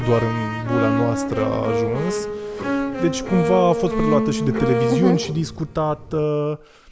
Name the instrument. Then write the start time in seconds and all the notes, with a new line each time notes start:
double bass
0.00 D#4
0.65 C#4
1.31 C4
1.63 A#3
1.94 G#3
2.62 C#4
2.93 C4
3.28 A#3
3.90 A3
4.57 A#3